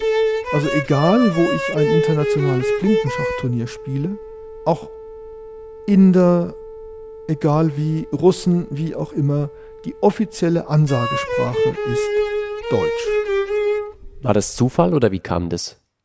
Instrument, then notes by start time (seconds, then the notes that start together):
violin
0.00 A4
0.44 B4
0.63 C#5
0.90 D5
1.32 C#5
1.74 A4
2.19 G#4
2.39 F#4
2.59 G#4
2.84 A4
3.06 B4
3.46 A4
10.87 C#5
11.27 B4
11.52 A4
11.75 G#4
12.61 A#4
13.04 G#4
13.26 G4
13.48 G#4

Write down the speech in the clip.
Also egal, wo ich ein internationales Blindenschachturnier spiele, auch Inder, egal wie, Russen, wie auch immer, die offizielle Ansagesprache ist Deutsch. War das Zufall oder wie kam das,